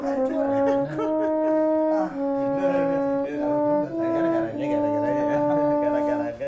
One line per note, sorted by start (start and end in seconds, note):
0.00 0.14 C#4
0.14 0.28 C4
0.28 0.87 C#4
0.87 2.08 D#4
2.08 3.29 C#4
3.31 3.88 D4
3.88 4.48 E4
4.53 6.34 D4